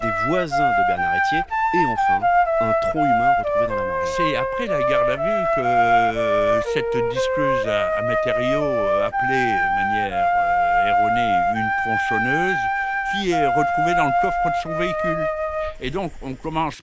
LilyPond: \new Staff \with { instrumentName = "flute" } { \time 4/4 \tempo 4 = 122 e''4 f''4 g''4 a''4 | g''8 f''8 e''4 f''4 d''8 c''8~ | c''4. d''4 e''4 f''8~ | f''8 d''4 ais'4 c''4 dis''8~ |
dis''4. d''4 g''4.~ | g''8 f''2. g''8~ | g''2. f''4~ | f''4.~ f''16 dis''2~ dis''16 | }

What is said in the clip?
des voisins de Bernard Etier, et enfin, un tronc humain retrouvé dans la Marne. C'est après la garde à vue que euh, cette disqueuse à, matériaux, euh, appelée de manière erronée une tronçonneuse, qui est retrouvée dans le coffre de son véhicule. Et donc, on commence